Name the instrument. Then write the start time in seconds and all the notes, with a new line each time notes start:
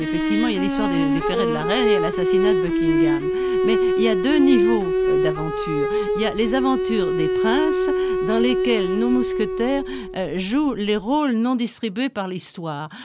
viola
0.00 D#4
0.55 C#4
1.19 G#4
1.33 A#3
1.59 G#4
2.13 F#4
2.68 E4
3.20 F#4
4.27 F4
4.81 F#4
5.34 G#4
6.40 F#4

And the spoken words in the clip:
Effectivement, il y a l'histoire des, des ferrets de la reine et l'assassinat de Buckingham. Mais il y a deux niveaux euh, d'aventure. Il y a les aventures des princes, dans lesquelles nos mousquetaires euh, jouent les rôles non distribués par l'histoire.